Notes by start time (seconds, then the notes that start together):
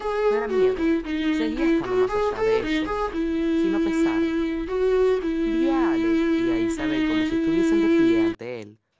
0.00 G#4
0.49 F#4
0.77 E4
1.04 D#4
1.57 E4
1.84 F#4
2.08 G#4
2.36 A4
2.63 D#4
2.85 G#4
3.13 E4
4.67 F#4
5.22 E4
6.77 D#4
7.29 E4